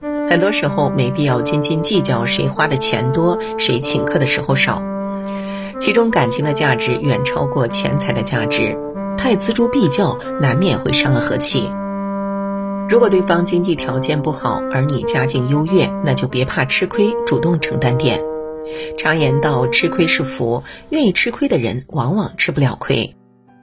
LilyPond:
\new Staff \with { instrumentName = "bassoon" } { \time 4/4 \tempo 4 = 94 d'4 g4 d4 g4 | a2 d4 g4~ | g4 c'8 b8 a4 b4 | g4 d4 g4 b4 |
c'4 d'4 g2~ | g4. c4 c'4 ais8 | gis8 g4 gis4 ais4 dis8~ | dis2 ais4 c'4 | }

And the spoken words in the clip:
很多时候没必要斤斤计较谁花的钱多，谁请客的时候少。其中感情的价值远超过钱财的价值，太锱铢必较，难免会伤了和气。如果对方经济条件不好，而你家境优越，那就别怕吃亏，主动承担点。常言道，吃亏是福，愿意吃亏的人往往吃不了亏。